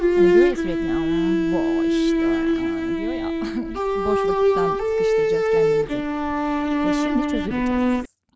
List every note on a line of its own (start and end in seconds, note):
0.00 0.54 F4
0.55 3.75 E4
3.75 4.79 G4
4.79 5.86 A4
5.88 7.49 D4
7.50 8.03 B3